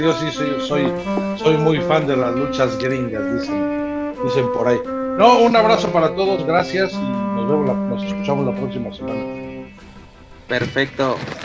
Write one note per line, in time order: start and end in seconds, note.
0.00 0.34 E4
0.34 0.68 C4
0.70 1.04 F3
1.04 1.37 G3
1.37 1.72 A3
1.75 2.08 F3
2.08 3.11 C4
3.12 3.46 C#4
3.46 4.15 D4
4.15 4.84 B3
4.84 5.53 C4
5.54 6.23 F3
6.23 6.90 C3
6.90 8.97 G3
8.97 9.66 C3